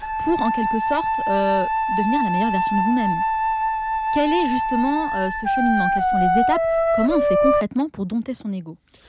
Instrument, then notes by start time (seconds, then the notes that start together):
flute
0.00 A5
5.44 G5
5.98 F#5
6.53 E5
7.08 D5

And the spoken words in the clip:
pour, en quelque sorte, euh, devenir la meilleure version de vous-même. Quel est justement euh, ce cheminement? Quelles sont les étapes? Comment on fait concrètement pour dompter son ego?